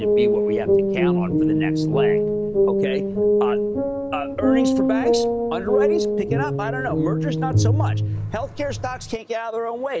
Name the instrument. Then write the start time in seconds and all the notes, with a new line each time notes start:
tuba
0.00 G#3
0.66 G3
0.97 F3
1.30 D#3
1.91 G#3
2.53 G3
3.15 G#3
3.75 C#4
4.41 C4
5.02 A#3
5.64 G#3
6.30 C#3
6.88 D#3
7.52 G#2